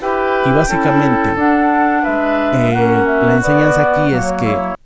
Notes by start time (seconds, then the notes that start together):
0.00 E4 G4 B4 G5
0.67 C#4 E4 A4
1.35 D4 F#5
2.02 G#3 B4 E5
2.71 A#3 C#4 F#4 F#5
3.06 E5
3.40 B3 D5
4.09 F#3 A#3 C#5
4.43 E4